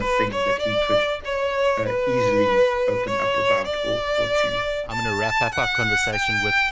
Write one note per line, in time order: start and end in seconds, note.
0.00 0.30 B4
0.31 0.59 C#5
0.59 1.20 D5
1.24 1.85 C#5
1.85 3.06 B4
3.06 3.64 C#5
3.64 4.86 D5
4.91 5.51 A5
5.51 6.12 F#5
6.12 6.71 G5